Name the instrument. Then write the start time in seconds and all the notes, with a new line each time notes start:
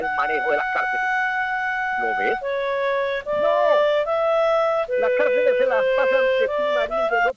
clarinet
0.00 F#5
2.41 C#5
3.25 D5
4.05 E5
4.87 B4
5.68 C5
6.47 D5
6.89 E5
7.09 F5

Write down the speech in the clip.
el manejo de las cárceles. ¿Lo ves? No. Las cárceles se las pasan de Tim Marín, de los